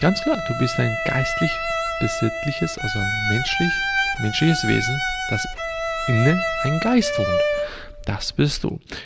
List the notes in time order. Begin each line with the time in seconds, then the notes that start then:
0.00 E5
2.77 F#5
3.47 G5
4.15 F#5
5.57 E5
7.00 D5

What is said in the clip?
Ganz klar, du bist ein geistlich besittliches, also ein menschlich, menschliches Wesen, das inne ein Geist wohnt. Das bist du.